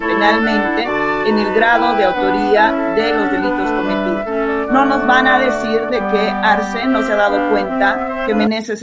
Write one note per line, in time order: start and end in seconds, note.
0.00 0.40 A3
0.00 0.41 E4
0.00 0.83 A4
0.00 0.41 C#5
0.40 0.83 D4
0.40 0.63 D4
0.40 0.83 F#5
0.63 0.83 E4
0.83 1.27 D3
0.83 1.68 F#4
0.83 1.26 D5
0.83 1.70 A5
1.27 1.69 D#4
1.27 2.76 B4
1.71 2.14 E4
1.71 2.13 E4
1.71 2.13 G5
2.13 2.56 B3
2.13 2.53 D4
2.13 2.56 F#5
2.53 2.97 C#4
2.53 2.96 E4
2.53 2.98 E5
2.76 3.40 A4
2.96 4.24 D4
2.96 3.18 D4
2.96 3.83 F#5
3.19 3.40 C#4
3.40 3.61 B3
3.40 4.25 B4
3.62 3.83 A3
3.83 4.24 G3
3.83 4.46 E5
4.24 4.67 A3
4.24 4.69 C#4
4.24 4.66 A4
4.46 6.80 D5
4.66 5.94 D3
4.66 5.96 A3
4.66 5.92 F#4
5.92 6.82 G3
5.92 6.81 B3
5.92 8.05 G4
6.80 7.25 C4
6.80 7.22 E5
7.22 7.68 B3
7.22 7.65 D4
7.22 7.64 F5
7.64 7.87 C4
7.64 8.47 C4
7.64 8.27 E5
7.88 8.09 B3
8.08 8.29 C4
8.08 8.29 C5
8.29 8.47 D4
8.29 8.47 B4
8.29 8.47 F5